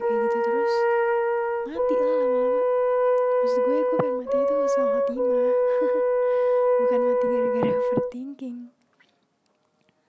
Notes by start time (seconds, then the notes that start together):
0.00 A#4
1.75 B4
4.26 C#5
5.15 B4